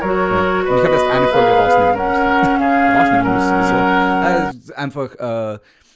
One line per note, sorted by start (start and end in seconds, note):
0.00 0.67 F#3
0.00 1.30 F#4
0.00 0.64 A#4
0.00 0.65 C#5
0.64 1.31 B3
0.64 1.93 B4
0.64 1.31 D#5
1.30 1.63 A#3
1.30 1.95 G#4
1.30 1.96 F5
1.63 1.94 B3
1.94 2.58 C#4
1.94 4.51 C#4
1.94 2.58 A#4
1.94 2.58 F#5
2.58 3.23 C#3
2.58 3.23 G#4
2.58 3.23 F5
3.23 4.51 F#3
3.23 4.51 A#4
3.23 4.51 F#5